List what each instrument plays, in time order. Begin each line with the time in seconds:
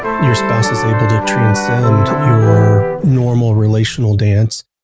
0.00 double bass A3, trombone E4, oboe A4, trumpet C5
0.34 double bass G3
0.61 double bass F#3, trombone D4, trumpet D5
0.92 trumpet C5
1.20 double bass G3, oboe G4, trumpet B4
1.52 oboe F#4
1.79 double bass C3, trombone C4, oboe E4, trumpet A4
2.12 double bass D3
2.41 double bass E3, trombone B3, trumpet G4